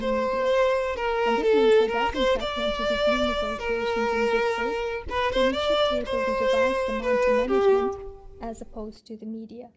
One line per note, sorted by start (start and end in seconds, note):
0.00 0.95 C5
0.95 1.43 A#4
1.43 1.88 A4
1.88 2.12 A#4
2.14 2.38 C5
2.40 3.59 D5
3.59 5.04 A#4
5.09 5.32 B4
5.32 5.52 C5
5.52 6.01 D5
6.05 7.02 C5
7.02 7.47 B4
7.47 7.96 G4